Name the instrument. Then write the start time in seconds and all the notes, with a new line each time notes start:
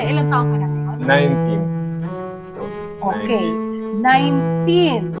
double bass
0.00 D3
1.03 E3
2.05 F#3
2.61 G#3
3.10 A3
4.11 E3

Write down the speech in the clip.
Ilang taon ka na ngayon? 19. Okay. 19.